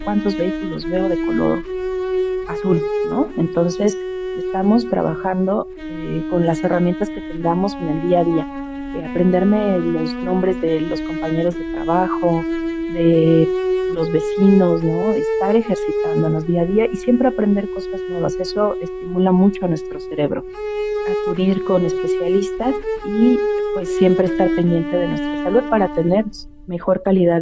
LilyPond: \new Staff \with { instrumentName = "viola" } { \time 4/4 \tempo 4 = 73 dis'4 e'4 fis'4 gis'4 | fis'2. dis'4~ | dis'4 cis'2 b4~ | b4 dis'4 e'2 |
fis'4 gis'4 a'4 gis'4 | fis'1~ | fis'4 gis'4 fis'4. gis'16 a'16 | gis'4 fis'8 e'8 d'2 | }